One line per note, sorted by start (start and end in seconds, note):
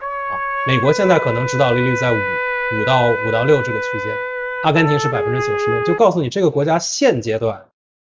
0.00 0.84 C#5
0.84 4.70 B4
4.74 5.13 A4
5.13 5.98 G#4